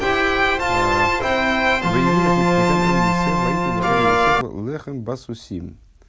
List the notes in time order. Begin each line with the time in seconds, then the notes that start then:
0.00 E4 G4 C5 G5
0.59 F4 A5
1.19 C4 E4 G5
1.81 F3 F4 A5
3.82 A#3 D5 F5